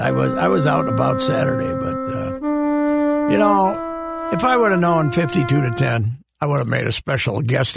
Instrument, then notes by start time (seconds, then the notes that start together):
bassoon
0.00 C4
2.40 D4
3.63 E4
4.82 F4